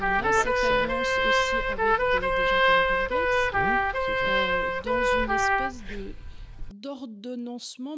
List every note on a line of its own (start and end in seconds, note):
0.00 0.22 G4
0.22 0.44 A4
0.45 0.88 B4
0.88 1.75 C5
1.77 1.98 A4
1.98 2.20 B4
2.22 3.09 C5
3.10 3.52 B4
3.52 3.93 G4
3.93 4.81 C5
4.85 5.27 B4
5.27 5.71 G4